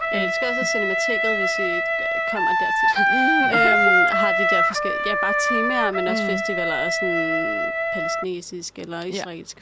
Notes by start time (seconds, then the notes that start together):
0.00 E5
2.36 A5
2.95 G5
3.52 F5
4.11 E5
4.74 D5
5.93 E5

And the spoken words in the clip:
Jeg elsker også cinemateket, hvis I kommer dertil. øhm, har de der forskellige, ja, bare temaer, men også Mm. mm. festivaler af sådan palæstinensisk eller israelsk ja.